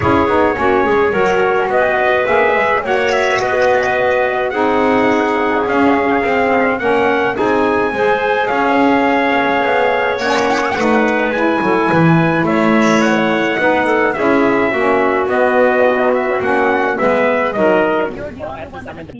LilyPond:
<<
  \new Staff \with { instrumentName = "trumpet" } { \time 4/4 \tempo 4 = 106 cis''2. dis''4 | e''4 fis''8 e''8 dis''2 | fis''2 f''2 | fis''4 gis''2 f''4~ |
f''2 fis''2 | gis''2 e''4 fis''4~ | fis''4 e''2 dis''4~ | dis''8 e''8 fis''4 e''4 dis''4 | }
  \new Staff \with { instrumentName = "clarinet" } { \time 4/4 gis'4 fis'8 gis'8 ais'4 b'4~ | b'4 cis''4 b'2 | gis'1 | ais'4 gis'4 c''4 cis''4~ |
cis''2. b'4~ | b'8 a'8 b'4 cis''2 | b'8 a'8 gis'4 fis'2~ | fis'2 b'4 ais'4 | }
  \new Staff \with { instrumentName = "saxophone" } { \time 4/4 e'8 dis'8 cis'4 fis'2 | gis'4 fis'2. | dis'2 cis'4 c'4 | cis'4 dis'4 gis'2~ |
gis'2 cis'4 dis'4 | e'1 | dis'4 e'4 cis'4 b4~ | b4 cis'4 b4 dis'4 | }
  \new Staff \with { instrumentName = "double bass" } { \time 4/4 cis'8 b8 ais8 gis8 fis4 b4 | ais8 gis8 ais4 b2 | c'2 cis'4 c'4 | ais4 c'4 gis4 cis'4~ |
cis'4 b4 ais4 a4 | gis8 fis8 e4 a2 | b4 cis'4 ais4 b4~ | b4 ais4 gis4 fis4 | }
>>